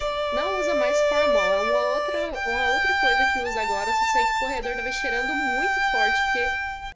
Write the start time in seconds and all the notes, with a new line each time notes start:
0.00 D5
2.34 G5
3.44 A5
4.63 G5